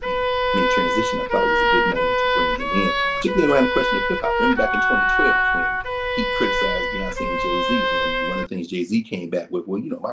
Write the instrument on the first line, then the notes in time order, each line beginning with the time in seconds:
oboe
0.02 B4
1.29 A#4
1.94 B4
2.58 C#5
3.26 B4
4.23 A#4
4.55 F#4
5.84 B4
7.16 C5